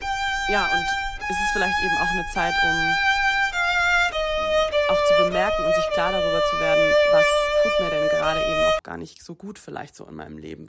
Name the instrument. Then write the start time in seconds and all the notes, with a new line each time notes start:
violin
0.01 G5
1.20 G#5
2.34 G5
3.52 F5
4.12 D#5
4.71 D5
5.31 D#5
5.90 D5
8.22 D#5